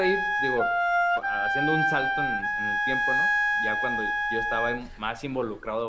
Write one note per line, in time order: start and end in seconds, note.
0.00 0.58 G#5
0.58 1.18 F5
1.21 2.41 G5
2.41 4.81 G#5